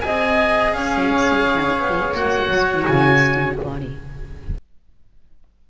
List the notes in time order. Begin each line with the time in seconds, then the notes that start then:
0.00 C4 G#4 D#5 G#5
0.72 C#4 C#5 F5
1.79 B3
2.13 A#3 F#4 F#5
2.49 F#3
2.85 C#3 G#5